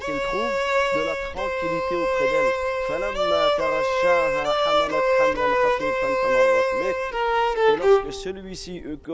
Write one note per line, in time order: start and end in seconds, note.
0.00 1.33 C#5
1.37 3.15 C5
3.15 3.59 D5
3.59 4.44 C5
4.44 4.88 D5
4.90 5.35 C5
5.35 5.79 B4
5.79 7.12 C5
7.12 7.55 A#4
7.55 7.78 A4
7.82 8.04 G4